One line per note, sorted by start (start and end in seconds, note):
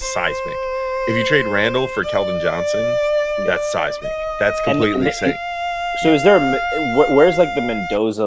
0.01 2.01 C5
2.03 4.01 D5
4.01 5.00 D#5
5.00 7.97 F5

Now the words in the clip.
seismic. If you trade Randle for Keldon Johnson, Yeah. that's seismic. That's completely and- sa- So is there a, where's like the Mendoza